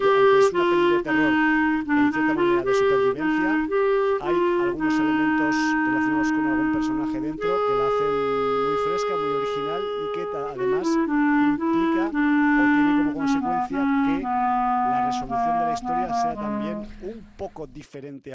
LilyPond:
\new Staff \with { instrumentName = "clarinet" } { \time 4/4 \tempo 4 = 114 g'4 f'4 dis'4. d'8 | dis'8 f'8 g'4 dis'4 g'4 | f'4 dis'2.~ | dis'2 gis'2~ |
gis'1 | fis'8 e'8 d'4 e'4 d'4~ | d'4 cis'8 b8 cis'4 b4~ | b4 ais4 b8 ais8 gis4 | }